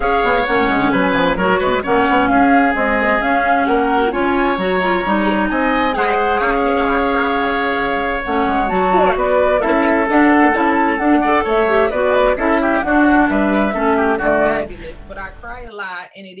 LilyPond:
<<
  \new Staff \with { instrumentName = "flute" } { \time 4/4 \tempo 4 = 131 f''4 fis''4 gis''4 cis''4 | fis''4 f''4 dis''4 f''4 | fis''4 gis''4 ais''2 | gis''4 fis''4 f''2~ |
f''2 fis''4 a''4 | d''4 e''4 fis''4 a''4 | fis''4 e''4 d''4 e''4 | fis''4 e''2 d''4 | }
  \new Staff \with { instrumentName = "oboe" } { \time 4/4 cis''2 b'4 ais'8 b'8 | cis''4 gis'2. | ais'4 cis''2. | dis''4 c''4 cis''2~ |
cis''1 | b'4 a'2.~ | a'8 d''8 cis''4 b'4 a'8 g'8 | fis'4 b'4 a'8 g'8 fis'4 | }
  \new Staff \with { instrumentName = "clarinet" } { \time 4/4 gis'4 cis'2 fis'4 | cis'2 gis4 cis'4~ | cis'4 f'4 fis'8 f'8 dis'4~ | dis'4 gis'2.~ |
gis'2 cis'4 fis'4~ | fis'4 e'4 d'4 e'4 | d'8 a'4 g'8 fis'4 e'4 | d'2 cis'4 a4 | }
  \new Staff \with { instrumentName = "bassoon" } { \time 4/4 cis'8 b8 ais8 gis8 fis8 f8 fis8 gis8 | ais8 b8 cis'4 c'4 cis'4 | ais4 cis'4 fis4 g4 | c'4 gis4 cis'2~ |
cis'2 a8 gis8 fis4 | b4 cis'4 d'4 cis'4 | d'4 a4 b4 cis'4 | d'4 g4 a4 d4 | }
>>